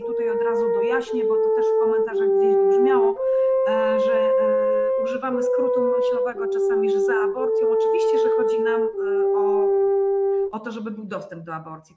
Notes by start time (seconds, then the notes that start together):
0.00 A#4
1.07 A4
2.10 G4
3.16 C5
5.29 B4
6.34 G4
7.36 A4
8.93 G4